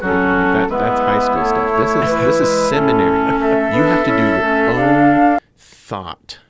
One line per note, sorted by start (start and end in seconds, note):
0.00 0.68 F#3
0.00 0.69 C#4
0.00 0.67 F#4
0.00 0.69 A4
0.68 1.35 G#3
0.68 1.69 B3
0.68 3.39 E4
0.68 1.35 B4
1.35 2.05 A3
1.35 2.02 C#5
1.69 2.37 A3
2.04 2.70 E3
2.04 2.72 B4
2.37 2.70 G#3
2.70 3.38 A2
2.70 3.73 C#4
2.70 3.39 A4
3.38 3.71 A3
3.38 5.38 A4
3.38 4.75 E5
3.71 4.04 B3
3.71 4.03 D4
4.03 4.39 C#4
4.03 4.37 E4
4.39 4.73 A3
4.39 4.73 C#4
4.73 5.38 D4
4.73 5.38 F5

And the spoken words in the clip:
paper. Like that that's high school stuff. This is this is seminary. You have to do your own thought.